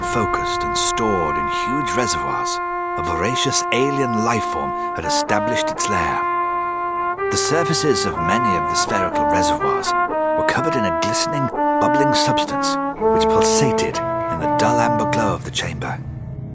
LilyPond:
\new Staff \with { instrumentName = "trombone" } { \time 4/4 \tempo 4 = 125 f'1~ | f'1~ | f'2~ f'8 d'8 dis'4 | f'2. g'4~ |
g'4 f'4. e'8 d'4 | g'8 f'8 dis'4 e'2 | d'2 cis'4 a4~ | a4 e'4 d'2 | }